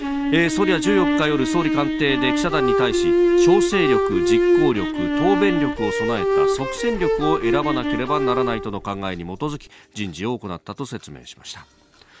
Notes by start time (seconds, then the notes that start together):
0.00 C#4
0.44 D#4
0.83 D4
1.24 D#4
2.07 D4
2.49 G4
2.90 F4
3.71 G4
4.12 F4
4.75 D#4
4.93 D4
5.76 A#4
6.16 G4
6.60 C5
6.77 A#4
7.00 A4
7.20 G4
7.42 F4
7.61 D#4
7.81 D4
8.06 G4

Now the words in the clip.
えー、総理は14日夜総理官邸で記者団に対し調整力、実行力、答弁力を備えた即戦力を選ばなければならないとの考えに基づき人事を行ったと説明しました。